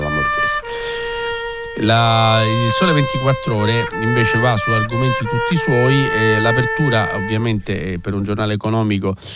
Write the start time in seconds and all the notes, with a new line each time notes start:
0.00 D5
0.62 A#4
1.95 C5
3.57 A#4
3.90 A4
4.55 D5
4.90 C5
5.24 A#4
5.53 A4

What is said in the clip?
Lamorgese. La, il Sole 24 Ore invece va su argomenti tutti suoi, eh, l'apertura ovviamente eh, per un giornale economico